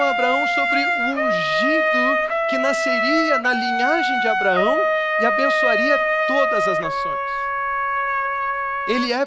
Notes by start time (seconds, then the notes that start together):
0.00 F5
1.15 D#5
2.28 E5
3.43 F#5
4.55 D#5
6.82 C#5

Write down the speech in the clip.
a Abraão sobre o ungido que nasceria na linhagem de Abraão e abençoaria todas as nações. Ele é